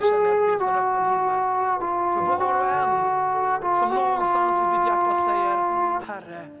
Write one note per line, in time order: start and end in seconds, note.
0.00 0.60 G#4
0.60 1.80 F#4
1.80 2.39 F4
2.39 3.60 F#4
3.61 3.90 F4
3.90 4.19 F#4
4.19 6.01 F4